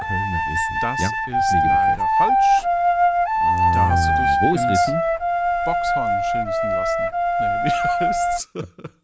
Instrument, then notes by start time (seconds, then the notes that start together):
flute
0.00 A5
1.31 G5
1.98 A5
2.28 G5
2.62 F5
3.25 A5
3.89 G5
4.55 F5
4.85 E5
5.19 F5
6.45 E5
7.11 F5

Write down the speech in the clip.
Köln-Rissen. Das ja, ist leider fest. falsch. da hast du dich Ah, Wo ist Rissen? Boxhorn schießen lassen. Nee, wie heißt's?